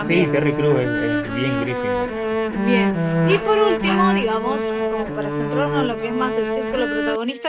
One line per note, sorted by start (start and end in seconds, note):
0.00 0.83 D3
0.83 1.25 D4
1.27 1.67 C#4
1.67 2.08 B3
2.08 2.50 A3
2.55 2.94 G3
2.94 3.36 E3
3.39 3.80 A3
3.80 4.22 G3
4.22 5.06 A3
5.08 5.90 D3
5.90 6.75 A3
6.75 7.16 D4